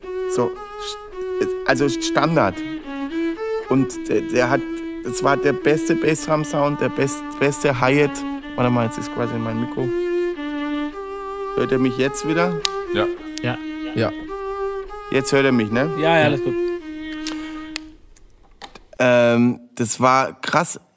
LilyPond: \new Staff \with { instrumentName = "viola" } { \time 4/4 \tempo 4 = 107 fis'4 gis'4 fis'4 e'4~ | e'8 dis'8 cis'8 e'8 a'8 gis'16 fis'16 e'4~ | e'4 fis'4 e'4 d'4~ | d'2 cis'4 d'4~ |
d'4. f'4 d'4 g'8~ | g'4. gis'4 g'8 f'8 dis'8~ | dis'4. g'4 gis'4. | g'4 f'4 dis'2 | }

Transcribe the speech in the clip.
so, also Standard. Und der, der hat, das war der beste Bassdrum-Sound, der best, beste Hi-Hat. Warte mal, jetzt ist quasi mein Mikro. Hört er mich jetzt wieder? Ja. Ja. Ja. Jetzt hört er mich, ne? Ja, ja, alles gut. Ähm, das war krass.